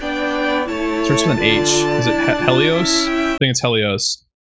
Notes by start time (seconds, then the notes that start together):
0.00 B3 D4 D5 G5
0.65 A3 E4 C#5 A5
1.34 D3 F4 D5
2.03 D4 E4
2.38 F4
2.72 C#4 E4 E5
3.04 G5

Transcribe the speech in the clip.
Starts with an H. Is it Helios? I think it's Helios.